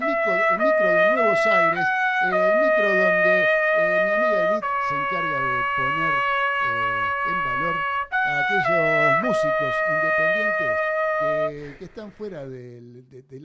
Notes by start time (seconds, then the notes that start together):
0.00 E5
0.59 D#5
1.16 E5
1.75 F#5
2.31 D#5
4.62 C#5
8.11 F#5
8.64 E5
9.23 D#5